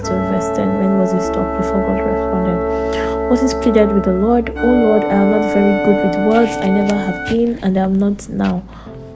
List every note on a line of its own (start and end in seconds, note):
0.00 4.54 A3
0.00 4.53 C#4
0.00 7.39 A4
0.00 4.55 E5
4.54 7.37 D3
4.54 7.37 D4
4.54 7.38 F#5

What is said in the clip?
to verse 10 when Moses stopped before God responded. Moses pleaded with the Lord, Oh Lord, I am not very good with words, I never have been, and I am not now.